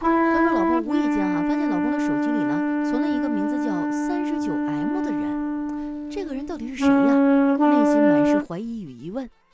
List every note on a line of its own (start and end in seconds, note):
0.01 0.81 E4
0.81 6.73 D4
6.77 7.57 C#4
7.57 8.42 D4